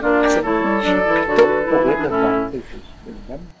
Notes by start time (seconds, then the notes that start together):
0.00 A#3 D4 F4 D5
0.24 G4
0.42 A3 E4 A4 C#5
0.62 G3
0.80 F#3 D4 D5
1.04 E3 E4
1.26 D3 F#4 C#5
1.46 B4
1.62 E3 E4
1.86 G#4
1.96 D4
2.06 A2 C#4 E4 A4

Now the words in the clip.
אז אני שפתאום קורה דבר כזה, שבן אדם